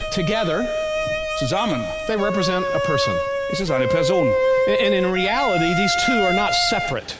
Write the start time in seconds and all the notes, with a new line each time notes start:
0.00 D#5
2.18 C#5
3.67 C5
5.13 F5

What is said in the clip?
Together, Zusammen they represent a person. ist es eine Person. And in reality, these two are not separate.